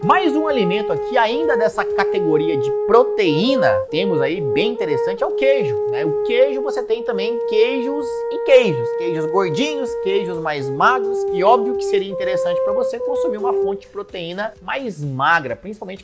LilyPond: \new Staff \with { instrumentName = "horn" } { \time 4/4 \tempo 4 = 139 gis'2. ais'4 | gis'2.~ gis'8 ais'8 | c''4 ais'4 gis'4 ais'4 | gis'1 |
ais'1~ | ais'1~ | ais'8 gis'8 g'2. | c''2 b'4 g'4 | }